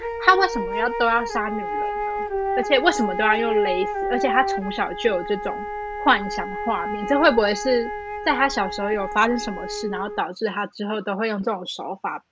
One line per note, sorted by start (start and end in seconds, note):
0.00 1.29 A#4
1.29 2.28 G#4
2.29 2.62 G4
2.62 3.94 G#4
3.94 4.59 G4
4.60 10.20 G#4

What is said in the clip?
他为什么要都要杀女人呢？而且为什么都要用蕾丝？而且他从小就有这种幻想的画面，这会不会是在他小时候有发生什么事，然后导致他之后都会用这种手法？